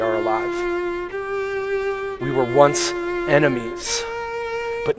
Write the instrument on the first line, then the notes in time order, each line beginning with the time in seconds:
violin
0.00 F4
1.11 G4
2.20 F4
3.84 A#4